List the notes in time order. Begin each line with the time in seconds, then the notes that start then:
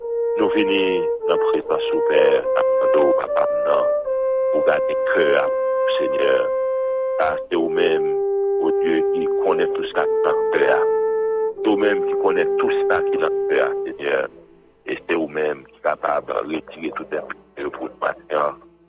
0.00 A#4
1.20 A4
1.64 A#4
2.42 C5
3.26 D5
4.04 C5
7.51 G4
9.93 A4
11.56 G4